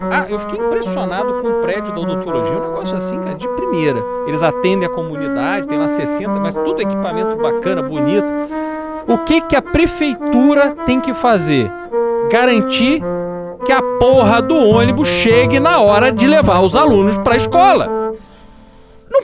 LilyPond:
\new Staff \with { instrumentName = "bassoon" } { \time 4/4 \tempo 4 = 106 fis8 gis8 ais8 fis8 b8 ais8 gis8 fis8 | e4 fis4 b2~ | b4 cis'4 d'4 g8 dis8 | g8 a8 ais8 c'8 d'4 dis'4 |
e'4 f'4 d'4 e'4 | f'4 ais4 c'4 f4 | b4 c'4 g8 f8 e4 | a8 g8 fis8 d8 g8 a8 c'8 a8 | }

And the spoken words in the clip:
Ah, eu fiquei impressionado com o prédio da odontologia. Um negócio assim, cara, de primeira. Eles atendem a comunidade, tem lá 60, mas tudo equipamento bacana, bonito. O que, que a prefeitura tem que fazer? Garantir que a porra do ônibus chegue na hora de levar os alunos para a escola. Não